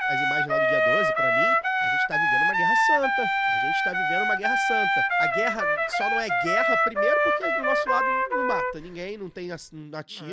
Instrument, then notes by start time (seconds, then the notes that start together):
trumpet
0.00 F#5
0.48 D#5
1.15 E5
1.63 F#5
2.10 G#5
2.53 A5
3.02 G5
3.93 F#5
4.42 G5
5.10 F5
5.31 E5
5.59 D5
5.76 E5
5.92 F5
6.00 G5
6.28 F5
6.45 E5
6.95 D5
7.41 E5
7.62 D5
7.87 C5
8.30 B4